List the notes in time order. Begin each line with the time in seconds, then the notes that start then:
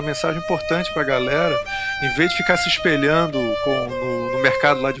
0.00 D#5
1.09 D5
1.65 G5
2.19 F5
2.76 D#5
3.32 D5
3.88 C5